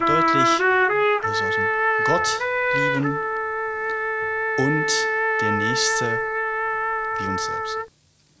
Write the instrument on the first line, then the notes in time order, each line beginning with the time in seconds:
trumpet
0.00 E4
0.59 F#4
0.89 G#4
1.22 A4
2.39 B4
3.03 A4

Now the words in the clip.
deutlich. Wir sollten Gott lieben und der Nächste wie uns selbst.